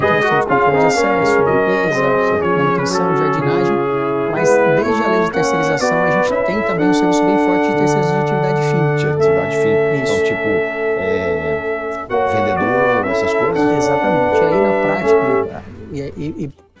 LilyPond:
<<
  \new Staff \with { instrumentName = "trumpet" } { \time 4/4 \tempo 4 = 124 dis''4 f''2 dis''4~ | dis''4 cis''8. b'16 a'4 gis'4~ | gis'4 b'4 cis''4 fis''4 | d''4 e''4 fis''2~ |
fis''2. e''4~ | e''1~ | e''4 fis''4 d''4 e''4 | fis''2 e''2 | }
  \new Staff \with { instrumentName = "horn" } { \time 4/4 b'8 ais'8 gis'4 ais'2 | gis'2 fis'4 f'4 | e'2. cis''4 | b'4. a'2~ a'8~ |
a'1~ | a'1~ | a'4 cis''4 b'4 a'4~ | a'4 b'2 a'8 g'8 | }
  \new Staff \with { instrumentName = "trombone" } { \time 4/4 gis'8 fis'8 f'8 dis'8 cis'2 | c'4 cis'2.~ | cis'4 b4 a4 cis'4 | fis'4 e'4 d'2~ |
d'2. cis'4~ | cis'1~ | cis'4 fis'2 e'4 | d'2. cis'4 | }
  \new Staff \with { instrumentName = "tuba" } { \time 4/4 gis4 cis'8 c'8 ais8 gis8 fis4~ | fis4 f4 fis4 cis4~ | cis4 gis4 a4 ais4 | b4 cis'4 d'2 |
d2. a4~ | a1~ | a4 ais4 b4 cis'4 | d'8 cis'8 b8 a8 g4 a4 | }
>>